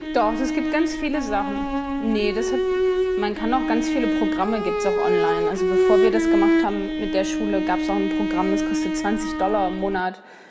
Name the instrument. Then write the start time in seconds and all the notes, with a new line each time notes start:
viola
0.01 D#4
1.11 C#4
2.18 F#4
3.36 D#4
4.42 G#4
5.56 F#4
6.12 E4
6.66 D#4